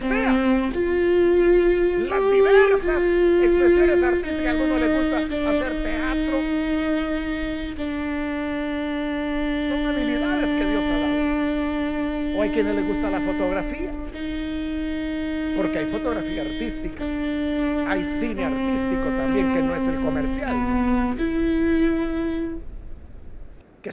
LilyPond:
\new Staff \with { instrumentName = "viola" } { \time 4/4 \tempo 4 = 85 c'4 f'2 g'4 | f'2 dis'4. d'8 | dis'2. d'4~ | d'1~ |
d'1 | dis'1 | d'2 c'2~ | c'4 b4 e'2 | }